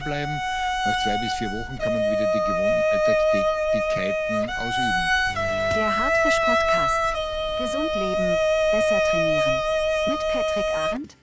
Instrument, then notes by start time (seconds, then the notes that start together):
violin
0.00 F#5
1.79 D#5
4.47 F#5
5.35 E5
7.14 D#5